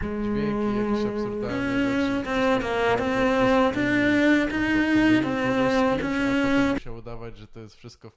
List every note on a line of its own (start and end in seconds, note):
0.01 1.49 G#3
1.49 2.24 C#4
2.25 2.61 C4
2.61 2.98 A#3
2.98 3.73 C4
3.74 4.49 D4
4.50 5.23 D#4
5.23 5.98 C4
6.01 6.76 C#4